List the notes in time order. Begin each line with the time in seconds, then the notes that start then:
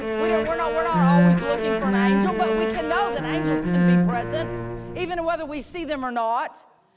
0.00 A3
0.46 A#3
0.93 F3
1.38 A#3
1.58 A3
1.82 G3
2.28 A3
2.75 A#3
3.17 D#3
3.64 F3
4.11 A#2